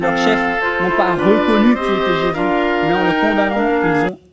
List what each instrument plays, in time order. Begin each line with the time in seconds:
0.00 bassoon F3, clarinet C4, oboe A4, flute F5
0.61 clarinet F4, bassoon F4, flute C5
0.88 bassoon E4
1.16 bassoon D4, oboe B4, flute D5
1.73 bassoon C4, clarinet G4, oboe C5, flute D#5
2.33 bassoon D4, clarinet F4, oboe A#4, flute F5
2.91 clarinet D#4, bassoon D#4, flute G5
3.49 bassoon A#3, flute F5
3.55 clarinet D4
3.81 oboe G#4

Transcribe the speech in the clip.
leurs chefs n'ont pas reconnu qui était Jésus, mais en le condamnant, ils ont